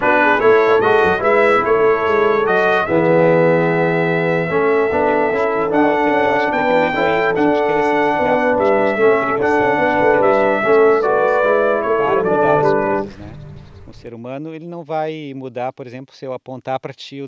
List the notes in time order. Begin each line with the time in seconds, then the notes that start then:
0.00 B3 D4 F#4 B4
0.22 G#4
0.39 A3 E4 A4 C#5
0.80 G#3 F#4 D#5
1.02 F#3
1.19 G#3 E4 B4 E5
1.63 A3 A4 C#5
2.06 G#3
2.46 F#3 F#4 D#5
2.85 E3 B3 G#4 E5
4.49 A3 C#4 A4
4.91 B3 D4
5.31 C#4 E4
5.69 D4 F#5
6.09 C#4
6.51 B3 B4 G5
6.93 C#4 E4 A4
7.35 D4 F#5
8.16 B3 B4
8.58 G3 E5
8.96 A3 C#4 A4
9.39 D4 F#5
9.60 C#4
9.78 B3 B4
10.00 A3
10.19 G3 E5
10.61 A3 C#4 A4
10.99 F#4 B4 D5
11.43 G#3 E4
11.82 A3 A4 C#5
12.06 G3
12.24 F#3 D4 D5
12.43 D3
12.61 G3 B4
12.87 G4